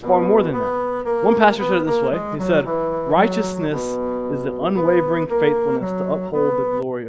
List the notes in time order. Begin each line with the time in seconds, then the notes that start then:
0.02 B2
0.52 B3
1.04 A#3
1.58 B3
1.86 A#3
2.11 G#3
2.38 F#3
2.64 E3
3.15 F#3
3.70 B2
4.74 B3
5.28 A#3
5.80 F#3
6.32 B3